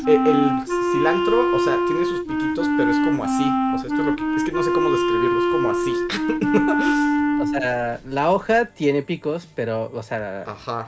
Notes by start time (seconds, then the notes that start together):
0.00 C4
0.66 F4
2.25 D#4
2.56 D4
3.19 C4
3.86 D4
4.16 D#4
4.50 F4
6.11 D#4
6.39 D4